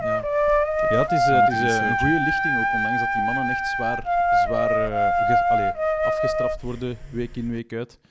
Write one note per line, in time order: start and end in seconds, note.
0.00 0.21 D#5
0.22 0.64 D5
0.64 1.06 D#5
1.07 1.50 F5
1.50 4.03 G5
4.04 4.46 F5
4.46 4.88 D#5
4.90 5.74 F5
5.74 6.59 D#5